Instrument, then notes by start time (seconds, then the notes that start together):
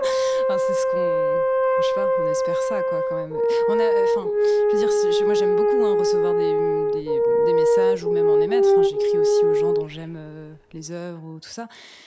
horn
0.00 C5
3.30 A#4
4.22 G#4
7.06 A#4
8.02 G#4
8.48 G4
8.92 G#4